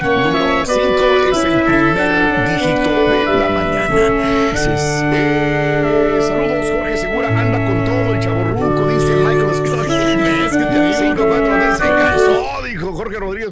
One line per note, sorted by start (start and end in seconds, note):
0.00 0.65 A#3
0.00 0.65 C#4
0.00 0.67 C#5
0.00 0.32 F#5
0.33 0.65 E5
0.65 1.30 B3
0.65 1.34 F#4
0.65 1.64 B4
0.65 1.31 D5
1.31 1.95 C#4
1.31 1.94 E4
1.31 1.95 E5
1.65 2.60 A4
1.94 3.88 D4
1.94 2.27 D4
1.94 3.25 F#5
2.29 2.59 C#4
2.59 2.92 B3
2.59 3.89 B4
2.93 3.26 A3
3.25 3.90 G3
3.25 4.54 E5
3.89 4.54 A3
3.89 4.52 C#4
3.89 11.47 A4
4.52 5.83 D3
4.52 7.10 D4
4.52 5.83 F#5
5.83 7.27 A3
5.83 8.57 E5
7.10 8.56 C#4
7.27 8.56 A2
8.56 9.85 D3
8.56 9.87 F#4
8.56 9.88 D5
9.85 10.49 C#4
9.85 10.50 E4
9.85 10.52 E5
10.49 11.14 D4
10.49 11.15 D4
10.49 11.16 F#5
11.15 11.80 A3
11.15 11.79 C#4
11.15 11.79 E5
11.49 11.78 G4
11.78 12.12 B3
11.78 12.11 D4
11.78 12.42 F#4
11.78 12.44 D5
12.11 12.45 A3
12.11 12.43 F#4